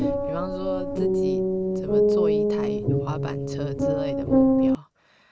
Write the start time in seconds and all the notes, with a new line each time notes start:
0.00 C#4
0.96 F#3
1.87 G#3
2.87 C#3
3.78 C#4
4.29 C4